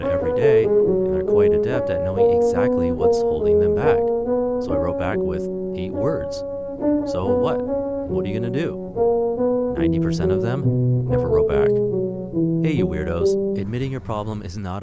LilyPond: \new Staff \with { instrumentName = "tuba" } { \time 4/4 \tempo 4 = 141 cis'8 b8 a8 gis8 fis4 gis4 | cis'4 ais4 b4 ais4 | gis4 ais4 b4 cis'4 | fis2 cis'2 |
d'8 cis'8 b4 cis'4 fis4~ | fis4 ais4 b4 e4 | fis4 b,4 b8 a8 gis4 | fis4 e4 fis4 g4 | }